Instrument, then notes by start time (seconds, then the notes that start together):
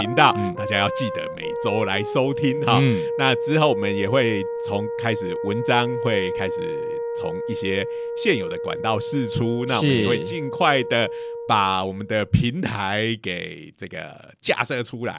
horn
0.02 F4
0.55 C5
1.41 A#4
1.93 G#4
2.22 A#4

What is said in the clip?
频道，嗯。大家要记得每周来收听哈。嗯。那之后我们也会从开始文章会开始从一些现有的管道释出，那我们是也会尽快的把我们的平台给这个架设出来。